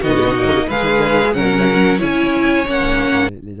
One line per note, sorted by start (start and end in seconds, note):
0.00 0.34 B3
0.00 0.68 D#4
0.00 0.66 F#4
0.00 0.69 D#5
0.34 0.67 A#3
0.66 1.35 G#3
0.66 1.35 G#4
0.66 1.32 B4
0.66 1.33 F5
1.33 2.01 F#3
1.33 1.99 C#4
1.33 1.98 A#4
1.33 1.99 F#5
1.98 2.66 C#4
1.98 2.65 E4
1.98 3.29 C#5
1.98 2.67 G#5
2.65 3.29 A#3
2.65 3.29 C#4
2.65 3.29 F#5